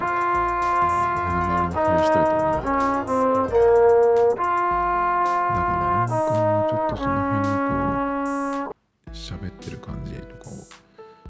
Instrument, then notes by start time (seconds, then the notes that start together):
trombone
0.00 F4
1.74 D#4
2.63 C#4
3.06 C4
3.49 A#3
4.37 F4
6.09 D#4
6.96 C#4